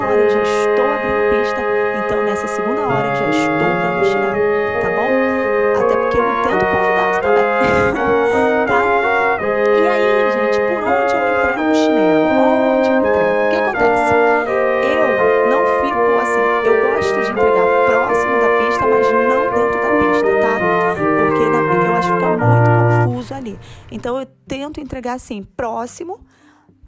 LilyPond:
<<
  \new Staff \with { instrumentName = "trumpet" } { \time 4/4 \tempo 4 = 83 dis''1 | f''2 dis''2 | cis''4 dis''4 f''4 fis''4 | f''4 dis''2 f''4 |
g''2 gis''4 f''4 | dis''2 d''4. dis''8 | f''4 d''4 c''4 d''4 | dis''4 d''8 c''4. ais'4 | }
  \new Staff \with { instrumentName = "horn" } { \time 4/4 c''1 | cis''2. c''4~ | c''8 ais'4. c''4 ais'4 | gis'8 ais'8 c''2 cis''8 c''8 |
ais'4 c''2 ais'4 | c''2 ais'2 | c''4 ais'4 c''4 ais'4~ | ais'8 a'8 ais'4. a'8 f'4 | }
  \new Staff \with { instrumentName = "trombone" } { \time 4/4 gis'1~ | gis'1~ | gis'8 f'8 fis'4 gis'4 cis'8 dis'8 | f'8 fis'8 gis'2. |
dis'2. d'4 | g'4 f'2 g'4 | f'1 | dis'8 f'8 g'4 f'8. dis'16 d'4 | }
  \new Staff \with { instrumentName = "tuba" } { \time 4/4 gis1 | cis8 dis8 f8 g8 gis8 ais8 c'8 gis8 | ais4 fis4 gis4 ais8 c'8 | cis'4 gis2 cis'4 |
dis'4 c'4 gis4 ais4~ | ais4 a4 ais4 a8 g8 | a4 ais4 a4 ais8 d'8 | g8 f8 dis4 f4 ais,4 | }
>>